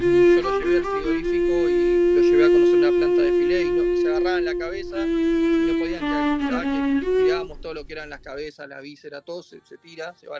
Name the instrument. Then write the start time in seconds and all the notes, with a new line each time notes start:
viola
0.00 F4
0.42 G4
0.63 F4
0.83 G4
1.04 E4
1.22 F4
4.94 E4
6.00 D4
6.40 C#4
6.49 B3
6.61 C#4
7.02 F#4